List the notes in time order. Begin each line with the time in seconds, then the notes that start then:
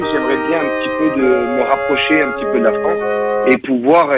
0.00 D#4 G4 A#4 D#5
0.59 C5
1.18 C#4 G#4 C#5 F5
2.40 G#3 D#5
3.00 F#4 C5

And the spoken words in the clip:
que j'aimerais bien un petit peu de me rapprocher un petit peu de la France et pouvoir